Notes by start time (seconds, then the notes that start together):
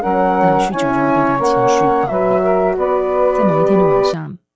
0.00 F#3 C#4 A#4 F#5
0.70 C#4 E4 C#5 G#5
1.38 A#3 C#4 F#5
2.06 F#3 F#4 B4 E5
2.40 A#4
2.77 B3 B4 D5
3.45 G4